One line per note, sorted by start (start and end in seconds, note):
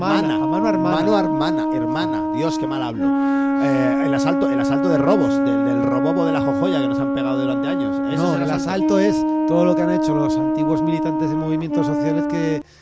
0.00 2.90 D#4
2.91 8.71 C#4
8.72 11.62 D#4
11.65 12.62 D4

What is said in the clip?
a mano hermana. Mano hermana, hermana. Dios, qué mal hablo. Eh, el asalto, el asalto de robos, del, del robobo de la jojoya que nos han pegado durante años. Ese no, es el asalto es todo lo que han hecho los antiguos militantes de movimientos sociales que,